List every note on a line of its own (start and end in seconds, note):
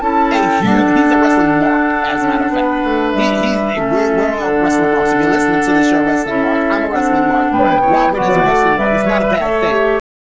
0.00 0.63 C#4
0.00 0.62 E4
0.00 2.52 A4
0.00 0.32 A5
0.32 0.63 G5
0.62 3.74 D4
0.62 2.19 D4
0.62 3.10 F#5
2.19 2.49 C#4
2.49 2.81 B3
2.49 3.77 B4
2.84 3.13 A3
3.10 3.74 G3
3.10 4.35 E5
3.74 4.36 A3
3.74 4.36 C#4
3.74 7.53 A4
4.37 5.64 D3
4.37 6.25 D4
4.37 6.25 F#5
5.64 6.26 D4
6.25 6.90 C#4
6.25 6.89 E4
6.25 6.88 E5
6.89 7.50 C4
6.89 7.83 D4
6.89 7.51 F#5
7.50 8.44 B3
7.50 7.80 B4
7.50 8.14 G5
7.80 8.13 E4
7.80 8.12 C#5
8.13 8.76 F#4
8.13 9.05 D5
8.13 8.77 F#5
8.45 8.76 A3
8.76 9.38 G3
8.76 9.39 B4
8.76 10.00 E5
9.05 9.20 C#5
9.22 9.37 B4
9.38 10.00 A3
9.38 9.70 A4
9.38 10.00 C#5
9.70 10.00 G4